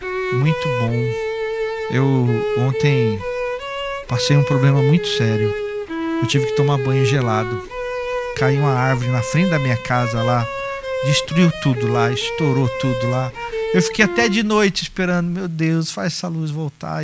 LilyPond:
\new Staff \with { instrumentName = "violin" } { \time 4/4 \tempo 4 = 133 fis'4 b'4 a'2~ | a'4 gis'4 a'4 b'4 | cis''4 b'4. a'8 gis'4~ | gis'4 e'4 a'4 gis'4 |
fis'4 b'4. a'8 gis'8 ais'8 | c''2 cis''8 c''8 cis''4 | c''4 cis''8 dis''8 gis'4 ais'4 | c''4. ais'8 a'4 f'4 | }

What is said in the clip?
muito bom. Eu ontem passei um problema muito sério. Eu tive que tomar banho gelado. Caiu uma árvore na frente da minha casa lá, destruiu tudo lá, estourou tudo lá. Eu fiquei até de noite esperando, meu Deus, faz essa luz voltar.